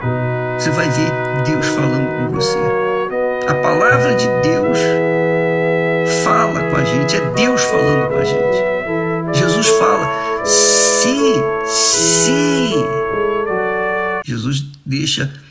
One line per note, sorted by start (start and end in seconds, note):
0.00 1.55 B2
0.00 2.32 D#4
0.00 4.61 F#4
0.00 2.31 B4
1.55 2.32 D#3
2.32 3.10 F#3
2.32 3.08 A#3
2.32 3.09 C#5
3.08 6.54 B3
3.08 3.87 B3
3.08 4.62 D#5
3.89 4.64 B2
4.61 7.33 E3
4.61 6.53 G#4
4.61 7.32 E5
6.55 7.32 G#4
6.55 8.85 B4
7.33 7.68 B3
7.33 8.10 F#4
7.33 8.09 D#5
7.68 8.07 A3
8.08 8.46 G#3
8.08 8.85 B3
8.08 9.25 E5
8.47 8.85 F#3
8.85 9.62 E3
8.85 13.47 E4
8.85 9.24 A4
9.25 9.62 G#4
9.25 9.62 D5
9.62 10.40 A3
9.62 10.39 A4
9.62 10.37 C#5
10.37 11.17 G#3
10.37 11.17 B4
10.37 11.14 D5
11.16 11.94 A3
11.16 11.90 A4
11.16 11.92 C#5
11.90 12.69 E3
11.90 12.67 G#4
11.90 12.69 B4
12.69 13.07 A3
12.69 14.22 A4
12.69 13.45 C#5
13.12 13.49 G#3
13.45 14.22 F#3
13.45 14.22 F#4
13.45 14.22 D5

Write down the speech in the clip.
Você vai ver Deus falando com você. A palavra de Deus fala com a gente, é Deus falando com a gente. Jesus fala: se, se. Jesus deixa